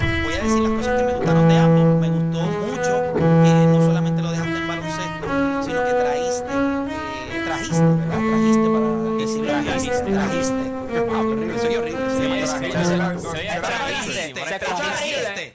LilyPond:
\new Staff \with { instrumentName = "double bass" } { \time 4/4 \tempo 4 = 146 e'4 a4 b4 e4~ | e2 gis8. b4 e16~ | e2~ e8. e'4 dis'16~ | dis'8. cis'4 b2 cis'16~ |
cis'8. dis'4 e'4 e4 a16~ | a2. d'8 c'8 | b8 g8 c'4. ais8 a4 | ais4 c'2 f4 | }